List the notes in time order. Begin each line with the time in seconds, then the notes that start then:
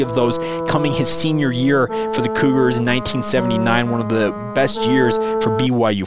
0.00 E3
1.87 A3
2.85 G#3
3.34 F#3
3.84 G#3
4.74 A3